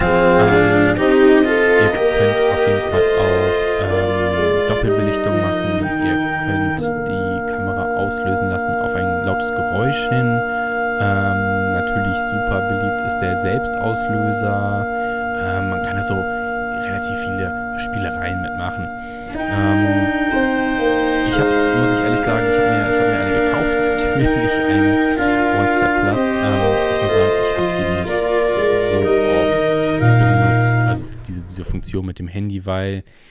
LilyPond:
<<
  \new Staff \with { instrumentName = "clarinet" } { \time 4/4 \tempo 4 = 62 f''4 dis''2. | d''4 dis''4 g''4 f''4~ | f''1~ | f''1~ |
f''1 | g''2 f''2~ | f''4 g''4 f''4 dis''4~ | dis''4 d''4 dis''4 f''4 | }
  \new Staff \with { instrumentName = "viola" } { \time 4/4 gis'4 g'8 a'8 ais'4 c''4 | ais'1~ | ais'1~ | ais'1~ |
ais'1~ | ais'4 c''2 ais'4~ | ais'2. c''4~ | c''4 ais'2. | }
  \new Staff \with { instrumentName = "cello" } { \time 4/4 c'8 d'8 dis'8 f'8 g'4 f'4~ | f'4 dis'2 d'4~ | d'1~ | d'1~ |
d'1 | dis'2. d'4~ | d'4 dis'4 f'4 g'4 | f'2 dis'2 | }
  \new Staff \with { instrumentName = "tuba" } { \time 4/4 f4 c'4 ais4 a4 | ais8 gis8 g8 f8 dis4 ais4~ | ais1~ | ais1~ |
ais1 | dis'8 d'8 c'8 ais8 gis4 ais4~ | ais4 dis'4 d'4 c'8 ais8 | a8 f8 ais8 gis8 g8 dis8 ais,4 | }
>>